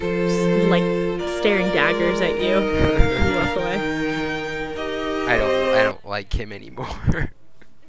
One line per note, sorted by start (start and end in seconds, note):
0.00 1.20 F3
0.00 2.37 F4
0.00 1.18 A4
0.00 1.18 C5
1.18 1.77 A#3
1.18 5.33 A#4
1.18 2.37 D5
1.77 2.37 G#3
2.37 2.68 G3
2.37 3.25 D#4
2.37 2.98 D#5
2.70 2.99 D#3
2.98 3.56 A#3
2.98 3.57 F5
3.25 3.53 D4
3.53 4.74 D#3
3.53 4.72 D#4
3.53 4.75 G5
4.74 5.33 D#4
4.74 5.91 G4
4.74 5.91 D#5
5.35 5.91 C4
5.35 5.91 C5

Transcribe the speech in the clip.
like staring daggers at you as you walk away. I don't. I don't like him anymore.